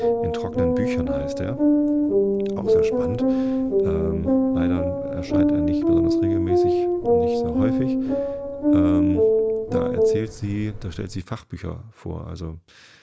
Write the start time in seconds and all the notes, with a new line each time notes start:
0.00 A#3
0.55 B3
1.05 C#4
1.57 D4
2.09 G3
2.65 A3
2.91 B3
3.18 C4
3.70 G3
4.25 C4
4.75 C#4
5.30 D4
5.82 E4
6.48 F4
7.04 A#3
7.53 C4
8.08 C#4
8.61 D4
9.15 A3
9.70 B3
9.95 A3